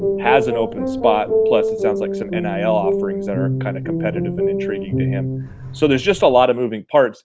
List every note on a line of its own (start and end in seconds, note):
0.00 0.24 G3
0.24 0.49 A3
0.49 0.75 A#3
0.76 1.01 C4
1.01 1.26 A#3
1.28 1.78 A3
1.78 2.30 G3
2.30 2.82 F3
2.82 3.33 G3
3.33 3.84 C3
3.84 4.10 E3
4.14 4.36 F3
4.36 4.88 G3
4.91 5.43 C3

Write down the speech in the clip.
has an open spot. Plus, it sounds like some NIL offerings that are kind of competitive and intriguing to him. So there's just a lot of moving parts.